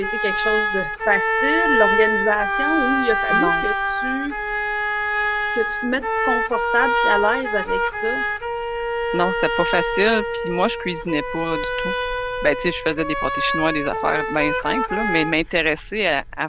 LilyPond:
\new Staff \with { instrumentName = "oboe" } { \time 4/4 \tempo 4 = 125 gis'2 a'2~ | a'4 g'2.~ | g'4 gis'2.~ | gis'8 a'4 ais'2 gis'8 |
ais'8 gis'4 ais'2~ ais'8~ | ais'2. b'4~ | b'2. cis''4~ | cis''4 a'4 b'8 a'8 gis'4 | }